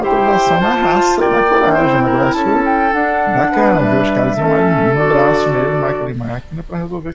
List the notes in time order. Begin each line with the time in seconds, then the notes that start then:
0.00 E4 G4 C5 G5
0.60 F4 A5
1.17 A#3 D5 G5
1.49 E4
1.62 D4
1.73 C4 E4 C5
2.06 A#4
2.32 C#4 A4 A5
2.65 G5
2.92 D4 F#5
3.51 B3 B4
3.78 G3 E5
4.36 A3 C#4 A4
4.94 D3 F#4 D5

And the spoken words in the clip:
atualização na raça e na coragem. Um negócio bacana, viu? Os caras iam lá no braço mesmo, máquina em máquina, para resolver a